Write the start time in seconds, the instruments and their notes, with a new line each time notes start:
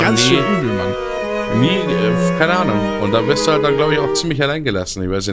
0.00 cello A#3, viola F#4, violin C#5 F#5
0.33 violin E5
0.63 cello B3, violin B4 D#5
0.93 cello A#3
1.20 cello G#3, viola G#4
1.52 cello F#3
1.83 cello F3, violin C#5
2.42 cello G3, viola D#4, violin A#4 D#5
3.06 cello G#3, violin B4
3.35 violin G#4
3.65 cello D#3, violin A#4
3.94 violin G4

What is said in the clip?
ganz nie, schön übel, Mann. Nie, äh, keine Ahnung. Und da wirst du halt dann, glaube ich, auch ziemlich allein gelassen. Ich weiß ja